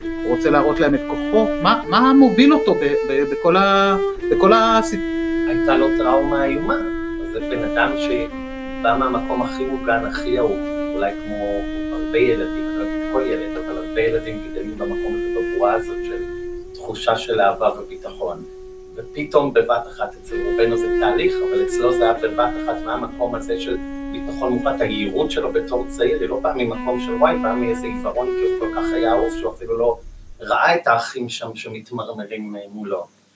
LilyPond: \new Staff \with { instrumentName = "viola" } { \time 4/4 \tempo 4 = 65 e'4 d'4 a'2 | g'8 f'8 e'2. | d'4 c'2 d'4 | dis'1 |
f'2 fis'2~ | fis'2 f'4 fis'8 f'8 | dis'4 cis'2.~ | cis'4 b4. fis'8 e'4 | }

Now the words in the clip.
הוא רוצה להראות להם את כוחו? מה, מה מוביל אותו ב, ב, בכל, ה, בכל הסיפור? הייתה לו טראומה איומה, זה בן אדם שבא מהמקום הכי מוגן, הכי אהוב, אולי כמו הרבה ילדים, אני לא אגיד כל ילד, אבל הרבה ילדים גדלים במקום הזה, בבועה הזאת של תחושה של אהבה וביטחון. ופתאום בבת אחת, אצל רובנו זה תהליך, אבל אצלו זה היה בבת אחת מהמקום הזה של ביטחון מוחלט, היהירות שלו בתור צעיר היא לא באה ממקום של וואי, באה מאיזה עיוורון, כי הוא כל כך היה אהוב שהוא אפילו לא ראה את האחים שם שמתמרמרים מולו.